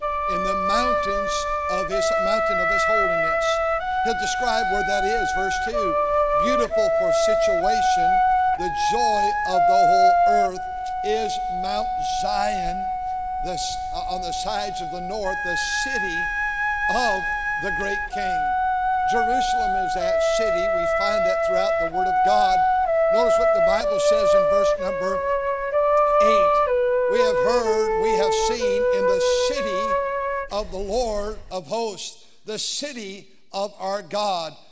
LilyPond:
\new Staff \with { instrumentName = "flute" } { \time 4/4 \tempo 4 = 63 d''2 e''2 | fis''2 d''4 e''4 | fis''4 gis''4 f''4 fis''4~ | fis''1 |
gis''2. fis''4~ | fis''4 e''2 fis''4 | e''4 d''4 cis''4 d''4 | b'4 a'4 b'4 cis''4 | }